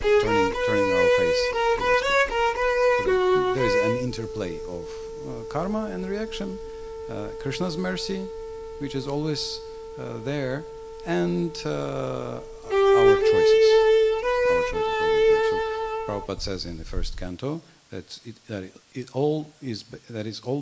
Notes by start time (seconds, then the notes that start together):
0.02 G#4
0.26 A#4
0.54 B4
1.52 A#4
1.79 B4
2.02 C#5
2.30 A#4
2.55 B4
3.06 F#4
3.57 B4
4.06 A4
12.70 G4
13.21 A4
14.22 B4
14.72 A4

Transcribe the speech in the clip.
turning turning our face towards Krishna. So there is an interplay of uh, karma and reaction, uh, Krishna's mercy, which is always uh, there, and uh, our choices. Our choice is always there. So Prabhupada says in the first canto that it, that it all is that is all